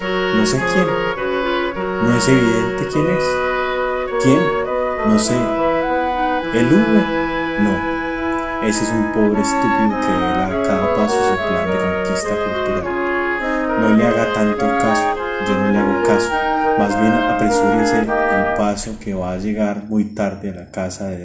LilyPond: <<
  \new Staff \with { instrumentName = "flute" } { \time 4/4 \tempo 4 = 103 cis''1~ | cis''4 dis''2 cis''4 | dis''4 e''4 fis''4 gis''4~ | gis''1 |
a''4 gis''8 fis''8 e''4 fis''8 e''8 | dis''2 cis''4 dis''4~ | dis''4 f''8 g''8 gis''2 | g''4 f''2 dis''4 | }
  \new Staff \with { instrumentName = "oboe" } { \time 4/4 ais'4 gis'8 ais'8 b'4 ais'4~ | ais'4 b'2 cis''4 | b'1~ | b'1 |
cis''4 dis''4 cis''2~ | cis''4 c''4 gis'4. ais'8 | c''4 cis''4 c''4 ais'4~ | ais'4 c''4 ais'8 gis'8 g'4 | }
  \new Staff \with { instrumentName = "clarinet" } { \time 4/4 fis'4 gis'4 fis'8 f'8 fis'4~ | fis'1~ | fis'4 e'4. dis'8 e'4~ | e'1~ |
e'4 dis'4 gis'4 fis'8 gis'8 | ais'4 gis'8 fis'8 f'4 dis'4 | gis'2. f'4 | dis'2 d'4 ais4 | }
  \new Staff \with { instrumentName = "bassoon" } { \time 4/4 fis4 f4 cis4 fis4~ | fis4 b2 ais4 | b8 a8 gis8 e8 b4 e4~ | e2 e'4 dis'4 |
cis'4 c'4 cis'8 b8 ais8 gis8 | fis4 gis4 cis4 c'4 | gis4 cis'8 dis'8 f'8 c'8 cis'8 ais8 | dis'8 dis8 gis4 ais4 dis4 | }
>>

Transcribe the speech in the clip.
No sé quién. No es evidente quién es. ¿Quién? No sé. ¿El V? No. Ese es un pobre estúpido que vela a cada paso su plan de conquista cultural. No le haga tanto caso, yo no le hago caso. Más bien apresúrese el paso que va a llegar muy tarde a la casa de